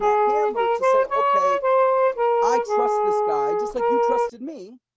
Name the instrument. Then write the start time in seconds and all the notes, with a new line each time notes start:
saxophone
0.00 G#4
0.54 A#4
0.80 C5
1.09 C#5
1.61 C5
2.15 A#4
2.65 G#4
3.76 A#4